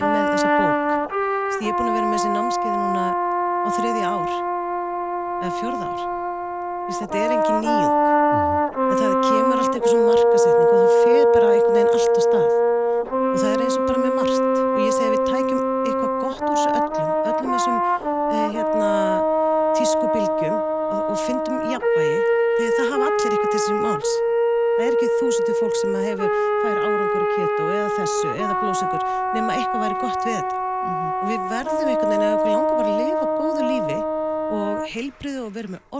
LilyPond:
\new Staff \with { instrumentName = "trombone" } { \time 4/4 \tempo 4 = 55 d'4 g'8 f'2~ f'8~ | f'2~ f'8 dis'8 d'4 | c'4 ais2. | c'2. d'8 dis'8 |
f'8 d'8 dis'2. | ais'4 gis'4 ais'2 | gis'2 fis'2~ | fis'4 dis'2. | }